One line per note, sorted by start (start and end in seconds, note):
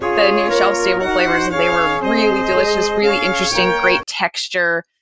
0.00 0.49 C#4
0.00 1.01 F4
0.00 0.49 G#4
0.00 1.00 C#5
0.49 0.99 A#3
0.49 1.24 A#4
1.00 1.50 D#4
1.00 1.51 F#4
1.00 1.50 F#5
1.26 1.51 C5
1.50 2.00 C#4
1.50 3.52 G#4
1.50 2.01 C#5
1.50 2.00 F5
2.00 2.50 C4
2.00 3.02 C5
2.00 3.03 D#5
2.54 3.00 G#3
3.00 3.51 C#4
3.00 3.51 F5
3.07 4.03 C#5
3.51 4.03 A#3
3.51 4.02 A#4
3.51 4.01 G5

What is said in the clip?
the new shelf stable flavors, and they were really delicious, really interesting, great texture.